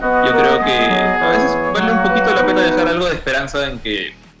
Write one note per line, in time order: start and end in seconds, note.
0.00 0.30 B3
0.00 1.78 B3
0.00 0.59 F#4
0.00 1.18 D#5
0.31 0.60 A#3
0.60 0.88 G#3
0.60 1.77 G#4
0.88 1.17 F#3
1.19 1.74 E3
1.19 2.07 C#5
1.74 2.33 F#3
1.74 2.38 A#3
1.74 2.95 F#4
2.08 2.96 B4
2.34 2.93 B2
2.34 2.96 D#4